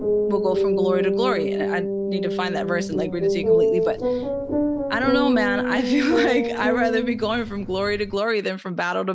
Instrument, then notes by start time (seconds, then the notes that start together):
tuba
0.00 G#3
0.52 G3
2.93 F#3
3.19 G3
3.43 A3
4.01 B3
4.22 C#4
4.51 D4
4.76 C#4
5.04 B3
6.10 A#3
6.62 B3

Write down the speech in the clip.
we'll go from glory to glory. I need to find that verse and like read it to you completely, but I don't know, man. I feel like I'd rather be going from glory to glory than from battle to